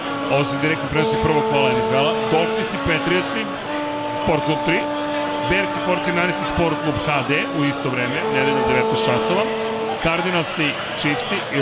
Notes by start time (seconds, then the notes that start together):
0.00 C#4
0.90 A3
2.71 C#4
3.65 D4
7.24 C#4
8.19 A3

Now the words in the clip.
Ovo se direktno prenosi prvog kola NFL-a. Dolphins i Patriotsi, Sport Klub 3. Bears i 49ers i Sport Klub HD u isto vreme, nedelja u 19 časova. Cardinals i Chiefs i